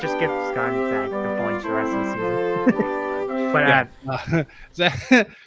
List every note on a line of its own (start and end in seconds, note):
0.00 0.54 B3
0.00 0.53 D4
0.00 1.36 G4
0.00 0.28 G5
0.28 0.55 F5
0.53 1.08 C4
0.53 1.09 E5
1.08 1.62 G3
1.08 1.62 B3
1.08 1.63 D5
1.38 1.62 F4
1.62 1.90 A3
1.62 2.18 C4
1.62 2.16 E4
1.62 2.69 C5
1.90 2.17 G3
2.16 2.72 F3
2.16 2.71 F4
2.16 2.69 A4
2.69 3.26 B3
2.69 3.25 D4
2.69 3.77 G4
2.69 3.23 D5
3.26 3.80 C4
3.26 3.81 C4
3.26 3.82 E5